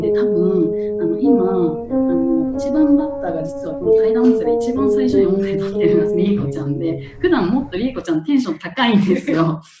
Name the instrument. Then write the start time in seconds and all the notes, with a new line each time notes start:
tuba
0.00 G#3
1.24 A#3
1.90 C4
2.54 C#4
3.83 A3
4.44 A#3
4.76 G#3
5.12 G3
5.72 G#3
6.38 C#3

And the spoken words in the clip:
で、多分あの今あの、一番バッターが実はこの対談音声で一番最初に音声取ってるのがりえこちゃんで、普段もっとりえこちゃんテンション高いんですよ。